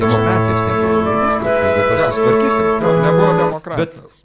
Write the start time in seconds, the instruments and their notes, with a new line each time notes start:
0.00 double bass A2, trombone E4, clarinet A4, flute C#5
0.69 double bass A3
1.04 flute D5
1.42 double bass G#3, clarinet B4, flute E5
2.10 double bass A3, clarinet A4, flute C#5
2.80 double bass E3, clarinet G#4, flute B4
3.17 trombone D4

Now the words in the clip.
Demokratijos čia. nebuvo ir viskas, tai dabar susitvarkysim. Jo, nebuvo demokratijos.